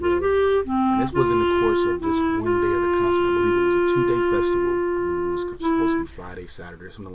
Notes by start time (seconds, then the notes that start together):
0.00 F4
0.20 G4
0.64 C4
1.12 F4
1.99 E4
2.42 F4
5.60 E4